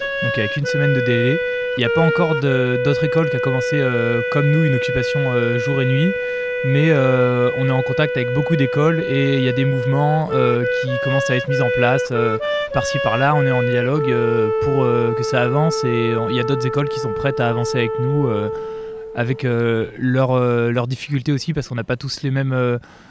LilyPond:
\new Staff \with { instrumentName = "clarinet" } { \time 4/4 \tempo 4 = 98 cis''4 b'2 ais'4 | b'1~ | b'1~ | b'1~ |
b'8. a'8 b'8 cis''4 b'4 a'16~ | a'16 d''8 cis''4 b'4 a'4~ a'16~ | a'1~ | a'1 | }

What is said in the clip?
donc avec une semaine de délai. Il n'y a pas encore d'autres écoles qui ont commencé comme nous une occupation jour et nuit, mais on est en contact avec beaucoup d'écoles et il y a des mouvements qui commencent à être mis en place par-ci par-là. On est en dialogue pour que ça avance et il y a d'autres écoles qui sont prêtes à avancer avec nous avec euh, leurs euh, difficultés aussi, parce qu'on n'a pas tous les mêmes euh,